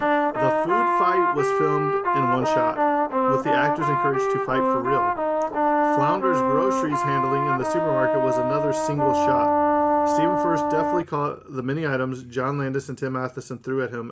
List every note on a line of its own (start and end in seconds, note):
0.00 0.34 D4
0.34 0.69 D#4
0.69 1.37 F4
1.37 2.04 G4
2.04 2.39 F4
2.42 2.75 D#4
2.75 3.10 D4
3.11 3.44 C4
3.44 3.79 D4
3.80 4.13 F4
4.13 4.47 G4
4.51 4.84 C4
4.84 5.16 F4
5.16 5.50 D#4
5.54 6.19 D4
6.19 6.88 C4
6.91 7.60 F4
7.60 8.96 D#4
8.96 11.03 D4